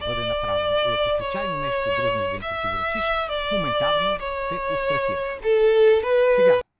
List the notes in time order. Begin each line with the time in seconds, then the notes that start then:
0.00 D5
1.19 C#5
2.41 E5
3.28 D5
4.19 C#5
5.43 A4
6.02 B4